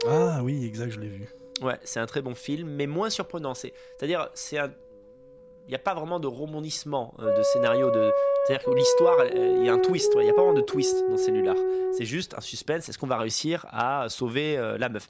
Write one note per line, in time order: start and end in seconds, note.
0.00 0.33 A#4
0.33 7.22 B4
7.22 8.60 C#5
8.63 9.29 B4
9.29 9.98 F#4
9.98 10.67 G#4
10.68 12.06 F#4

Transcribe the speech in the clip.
Ah oui, exact, je l'ai vu. Ouais, c'est un très bon film, mais moins surprenant. C'est, c'est-à-dire, c'est un, n'y a pas vraiment de rebondissement euh, de scénario. De, c'est-à-dire que l'histoire, il y a un twist. Il n'y a pas vraiment de twist dans Cellular. C'est juste un suspense. Est-ce qu'on va réussir à sauver euh, la meuf?